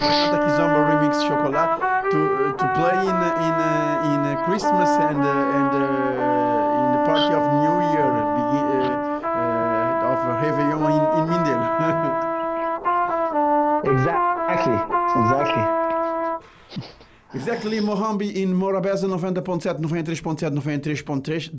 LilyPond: \new Staff \with { instrumentName = "trombone" } { \time 4/4 \tempo 4 = 117 d'2. e'8 fis'8 | g'4 fis'4 e'2~ | e'4 d'4 cis'2 | d'1~ |
d'2 e'2~ | e'4 dis'4 e'2~ | e'4 f'8 e'8 d'4 g'8 f'8 | e'4 f'4 e'2 | }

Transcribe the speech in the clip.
Why not a Kizomba remix Chocolat to uh, to play in in uh, in uh, Christmas and uh, and in the party of New Year begin of Réveillon in in Mindelo. Exactly, exactly. Exactly, Mohambi in Morabeza 90.7, 93.7, 93.3.